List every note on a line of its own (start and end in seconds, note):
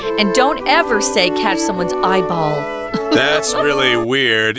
0.00 0.56 A3
0.00 0.61 E4
0.00 0.58 A4
0.00 0.59 C5
0.56 0.85 B3
0.56 2.91 D4
0.56 1.16 G4
0.56 1.17 B4
0.90 1.15 C4
1.15 1.72 D4
1.15 1.47 F#4
1.15 1.75 A4
1.47 1.73 E4
1.73 2.01 B3
1.73 2.30 F#4
1.73 2.33 D5
2.01 2.29 A3
2.29 2.87 G#3
2.29 2.88 B4
2.29 3.47 E5
2.88 3.45 A3
2.88 3.49 C#4
2.88 3.75 A4
3.45 4.03 B3
3.45 4.05 D4
3.45 4.04 D5
3.78 4.05 G#4